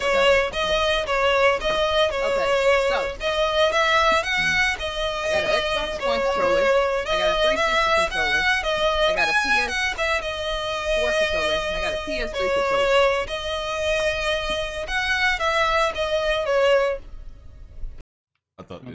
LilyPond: \new Staff \with { instrumentName = "violin" } { \time 4/4 \tempo 4 = 113 cis''4 dis''4 cis''4 dis''4 | cis''2 dis''4 e''4 | fis''4 dis''2~ dis''16 cis''8.~ | cis''4~ cis''16 dis''4 e''4 fis''8.~ |
fis''16 dis''4 gis''4 fis''8 e''8 dis''8.~ | dis''2.~ dis''16 cis''8.~ | cis''4 dis''2. | fis''4 e''4 dis''4 cis''4 | }